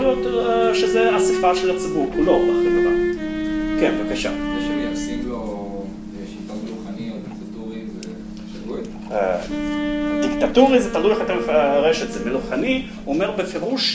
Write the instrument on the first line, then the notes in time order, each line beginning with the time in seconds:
viola
0.00 F#4
2.13 F4
3.16 D#4
4.23 D4
5.28 D#4
9.49 D4
10.54 A#3